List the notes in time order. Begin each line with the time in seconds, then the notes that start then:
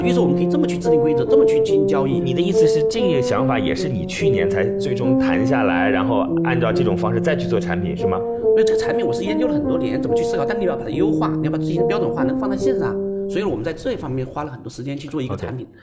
0.00 F3
0.84 A#3
1.26 A3
1.67 G3
2.10 F3
2.52 A3
2.98 B3
3.36 C4
3.76 F#3
4.20 G3
5.02 C4
6.27 E3
6.70 F3
7.99 A#3
8.42 A3
8.82 A#3
9.26 D#4
9.42 D4
9.64 C4
10.08 A#3
10.92 D#3
11.75 A#3
12.17 C4
12.59 G3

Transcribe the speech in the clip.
预售我们可以这么去制定规则，这么去进行交易。你的意思是，这个想法也是你去年才最终谈下来，然后按照这种方式再去做产品，是吗？因为这个产品我是研究了很多年，怎么去思考，但你要把它优化，你要把它进行标准化，能放在线上。所以我们在这一方面花了很多时间去做一个产品